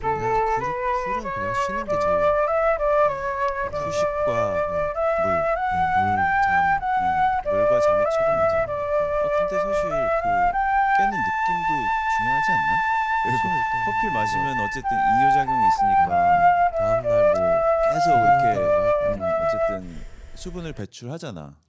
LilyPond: \new Staff \with { instrumentName = "flute" } { \time 4/4 \tempo 4 = 97 a'4 b'4 cis''4 d''4 | e''8 d''8 cis''4 d''2 | e''4 fis''4 g''4 fis''4 | d''4 e''4 d''2 |
e''8 f''8 g''4 a''2~ | a''1 | g''4 a''8 g''8 f''4 e''8 d''8 | e''4 f''4 d''4 e''4 | }